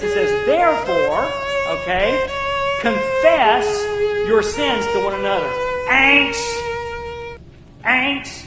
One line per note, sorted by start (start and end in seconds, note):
0.01 0.57 G#4
0.58 0.85 A#4
0.85 1.10 C5
1.10 1.95 C#5
2.01 2.27 C5
2.27 2.83 C#5
2.83 3.40 C5
3.41 4.53 G#4
4.53 5.09 A#4
5.11 5.96 B4
5.97 7.37 A#4